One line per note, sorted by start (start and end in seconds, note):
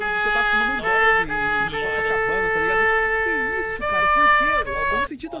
0.00 0.82 G#4
0.82 1.24 A4
1.28 1.71 G#4
1.72 3.80 A4
3.80 4.64 D5
4.65 5.07 C#5